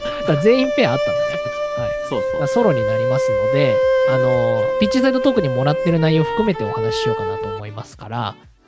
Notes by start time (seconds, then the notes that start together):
0.00 D5
2.13 C5
5.96 A#4
6.53 A4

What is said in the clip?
だ全員ペアあったんだね。はい。そうそう。ソロになりますので、あのーピッチサイドトークにもらってる内容を含めてお話ししようかなと思いますから、